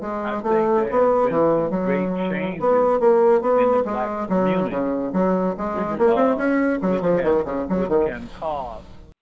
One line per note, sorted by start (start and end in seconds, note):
0.00 0.42 G#3
0.42 0.85 A3
0.90 1.30 B3
1.30 1.70 E3
1.70 2.55 F#3
2.59 2.99 B3
2.99 3.41 A#3
3.41 3.83 B3
3.85 4.27 G#3
4.29 4.69 F#3
4.69 5.12 C#3
5.13 5.55 F#3
5.57 5.98 G#3
5.98 6.15 A#3
6.15 6.36 C4
6.37 6.79 C#4
6.81 7.01 F#3
7.01 7.22 F3
7.23 7.44 D#3
7.44 7.66 C#3
7.69 7.88 F#3
7.88 8.09 D#3